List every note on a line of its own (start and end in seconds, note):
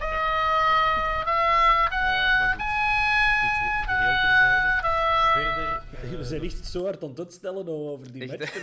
0.00 1.25 D#5
1.25 1.90 E5
1.91 2.55 F#5
2.58 3.87 G#5
3.87 4.82 F#5
4.82 5.79 E5